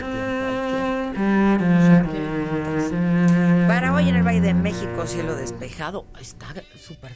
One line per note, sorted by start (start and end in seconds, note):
0.00 1.12 C4
1.16 1.60 G3
1.60 2.04 F3
2.04 2.91 D#3
2.91 3.80 F3
3.83 4.70 F2
4.70 5.59 A#2